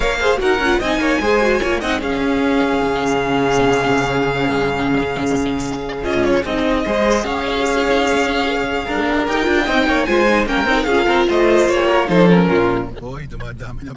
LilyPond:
<<
  \new Staff \with { instrumentName = "violin" } { \time 4/4 \tempo 4 = 149 f''4 fis''4 gis''2~ | gis''8 fis''8 f''2.~ | f''1~ | f''2. dis''8 cis''8 |
dis''2 f''2~ | f''2. g''4~ | g''4 gis''4 g''4 f''4 | dis''4 cis''4 c''8 ais'4. | }
  \new Staff \with { instrumentName = "violin" } { \time 4/4 cis''8 c''8 ais'4 dis''8 cis''8 c''4 | cis''8 dis''8 gis'2.~ | gis'1~ | gis'1~ |
gis'4 c''4 cis''2~ | cis''2 ais'2 | dis''8 cis''8 c''4 ais'4 gis'8 ais'8 | c''4. ais'8 a'4 f'4 | }
  \new Staff \with { instrumentName = "viola" } { \time 4/4 ais'8 gis'8 fis'8 f'8 dis'4 gis'8 fis'8 | f'8 dis'8 cis'2.~ | cis'1~ | cis'2. f'4 |
dis'4 gis'2.~ | gis'2. g'8 f'8 | dis'4 f'8 dis'8 cis'8 dis'8 f'4~ | f'2 dis'8 cis'4. | }
  \new Staff \with { instrumentName = "cello" } { \time 4/4 ais4 dis'8 cis'8 c'8 ais8 gis4 | ais8 c'8 cis'2 cis4~ | cis1~ | cis2. cis'4 |
c'4 gis4 cis'2~ | cis'2 d'4 dis'8 d'8 | c'8 ais8 gis4 ais8 c'8 cis'8 c'8 | a4 ais4 f4 ais,4 | }
>>